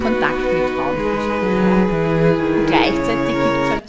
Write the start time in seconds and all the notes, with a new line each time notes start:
0.00 B3 D#4 F#4 B4
0.95 G#3 G#4
1.42 F#3
1.90 E3 E4
2.38 D#3
2.83 C#3 C#5
3.33 A#4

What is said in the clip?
Kontakt mit Frauenfußball. Ja? Und gleichzeitig gibt es halt